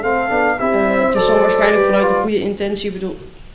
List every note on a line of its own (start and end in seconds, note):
0.00 0.30 A3
0.00 0.29 C4
0.00 0.57 A4
0.00 0.59 F5
0.29 0.58 B3
0.29 0.57 D4
0.58 1.16 C4
0.58 1.15 E4
0.58 0.87 G4
0.58 1.14 E5
0.87 1.71 C5
1.14 1.73 F#3
1.14 1.72 A4
1.14 2.27 D5
1.71 2.28 G3
1.71 2.01 G4
1.71 2.28 B4
2.01 2.28 F4